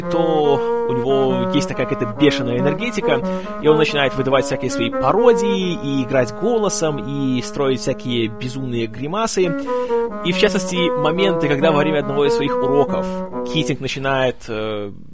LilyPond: \new Staff \with { instrumentName = "bassoon" } { \time 4/4 \tempo 4 = 140 f4 ais4. gis8 fis4 | gis4 cis4 fis8 gis8 ais8 fis8 | gis8 a8 gis4 cis4 cis'8 c'8 | ais4 gis2.~ |
gis1~ | gis2 cis'8 b8 ais8 gis8 | fis4 b4 e4 fis4 | gis8 ais8 b4 fis4 b,4 | }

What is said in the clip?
то у него есть такая какая-то бешеная энергетика, и он начинает выдавать всякие свои пародии, и играть голосом, и строить всякие безумные гримасы. И, в частности, моменты, когда во время одного из своих уроков Китинг начинает э,